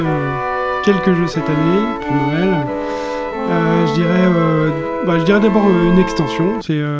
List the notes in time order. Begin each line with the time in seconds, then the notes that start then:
0.00 B3 F#4 B4 D5
1.33 C#4 E4 A4 E5
1.99 D4 F#5
2.65 G#3 B4 E5
3.31 A3 C4 A4
3.63 B3
3.98 A3 C5
4.63 G#3 E4 B4
5.25 A3 A4 C5